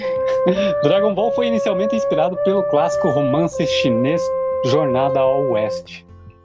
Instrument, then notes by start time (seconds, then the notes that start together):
horn
0.00 C5
0.55 D5
1.16 C#5
2.33 D5
3.51 C5